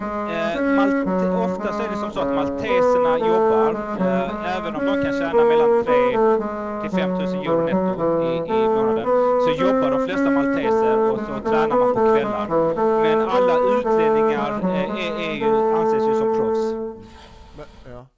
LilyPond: \new Staff \with { instrumentName = "bassoon" } { \time 4/4 \tempo 4 = 113 gis4 cis'4 fis4 gis4 | cis4 b4 a4 gis8 fis8 | gis4 cis'4 ais4 b8 a8 | gis4 fis4 e8 fis8 e4 |
a4 b4 c'4 cis'4 | a4 gis8 a8 b8 a8 gis8 e8 | a4 b4 a4 gis8 fis8 | gis4 a2. | }